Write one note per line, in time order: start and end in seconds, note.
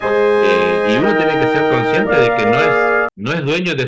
0.00 1.02 G#3
0.00 1.02 C5
0.00 2.06 D#5
0.00 1.01 G#5
1.02 2.05 D#4
1.02 2.57 A#4
1.02 2.06 G5
2.06 3.09 A#3
2.06 3.09 D5
2.06 3.09 F5
2.58 3.09 G#4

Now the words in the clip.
eh, y uno tiene que ser consciente de que no es, no es dueño de